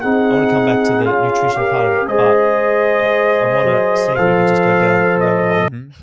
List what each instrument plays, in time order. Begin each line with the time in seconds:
0.00 tuba C4, trombone D#4, horn G#4, trumpet F#5
1.05 tuba C#4, trombone F4, trumpet F5
1.55 trombone G4, horn A#4
2.06 tuba G#3, trombone G#4, horn C5, trumpet D#5
3.63 tuba F#3
4.14 tuba F3, trombone A4, trumpet F5
5.19 trumpet D#5